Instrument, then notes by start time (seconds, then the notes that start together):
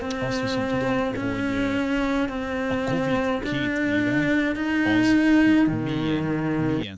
cello
0.00 C4
1.15 C#4
2.28 C4
3.43 D4
4.55 D#4
5.67 D#3